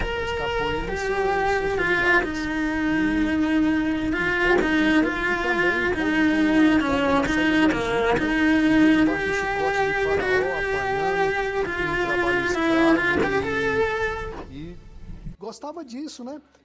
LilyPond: \new Staff \with { instrumentName = "cello" } { \time 4/4 \tempo 4 = 134 ais'2 g'2 | f'4 dis'2.~ | dis'4~ dis'16 f'4 dis'4 f'8.~ | f'4~ f'16 dis'2 cis'8.~ |
cis'16 dis'4 ais4 dis'4.~ dis'16~ | dis'16 g'2~ g'8 fis'8 g'8.~ | g'2 f'2 | e'4 f'8 g'8 a'2 | }